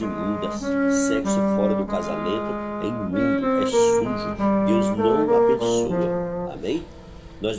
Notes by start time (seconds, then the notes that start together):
0.00 G#3
0.60 C#4
1.23 G3
1.86 G#3
3.10 C#4
3.40 C4
3.71 A#3
4.03 G#3
4.38 G3
4.96 A3
5.26 A#3
5.58 A#2
5.88 F3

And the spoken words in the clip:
imundas. Sexo fora do casamento é imundo, é sujo. Deus não abençoa. Amém? Nós